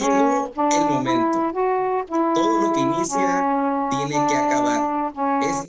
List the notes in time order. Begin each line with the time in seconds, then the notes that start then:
0.00 C#4
0.55 D4
1.03 E4
1.52 F#4
2.08 E4
3.06 C#4
4.09 D4
5.12 C#4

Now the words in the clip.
llegó el momento. Todo lo que inicia tiene que acabar. Es